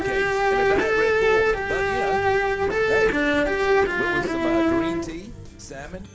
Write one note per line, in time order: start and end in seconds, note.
0.00 0.77 G4
0.79 1.53 A4
1.53 2.69 G4
2.70 3.08 A4
3.12 3.46 D4
3.46 3.85 G4
3.86 4.24 F4
4.26 5.03 E4